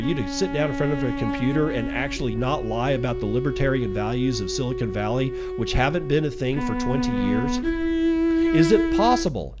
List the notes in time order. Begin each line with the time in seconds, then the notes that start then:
0.00 C#4
2.16 F#4
6.55 B3
7.63 E4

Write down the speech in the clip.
you to sit down in front of a computer and actually not lie about the libertarian values of Silicon Valley, which haven't been a thing for 20 years? Is it possible